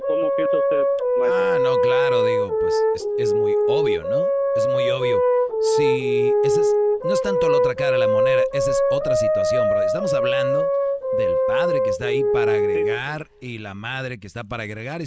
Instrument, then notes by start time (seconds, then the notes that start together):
horn
0.00 C#5
0.99 B4
2.49 A4
3.00 G#4
4.01 C#5
4.99 B4
5.49 A4
6.00 G#4
7.00 C5
7.23 B4
7.76 C5
8.50 C#5
9.00 D#5
9.99 C#5
11.01 C5
12.00 G#4